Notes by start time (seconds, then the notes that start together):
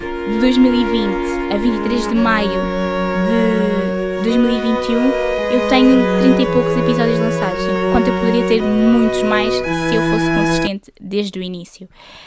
0.00 A#3 C#4 F4 A#4
1.62 G#3
2.14 F#3 A#4 C#5
3.23 F#4
4.27 B3 B4 D#5
4.83 A#3
5.37 G#3 G#4
5.91 F#3
6.42 E3 C#5
7.49 F#3 F#4 A#4
8.58 B2 B4 D#5
9.63 E3 E4 G#5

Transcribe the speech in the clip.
de 2020 a 23 de maio de 2021 eu tenho 30 e poucos episódios lançados, enquanto eu poderia ter muitos mais se eu fosse consistente desde o início.